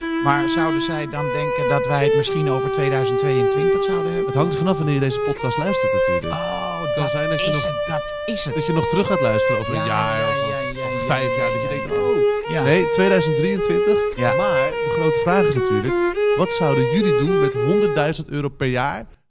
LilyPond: \new Staff \with { instrumentName = "violin" } { \time 4/4 \tempo 4 = 106 e'2 b'4. a'8 | g'1~ | g'4 gis'8 ais'8 c''4 d''4~ | d''2. ais'4 |
c''4 cis''2 c''4~ | c''4 gis'4 ais'2 | gis'4 c''4 ais'4 gis'8 fis'8 | f'8 gis'8 ais'4 gis'8 g'8 gis'4 | }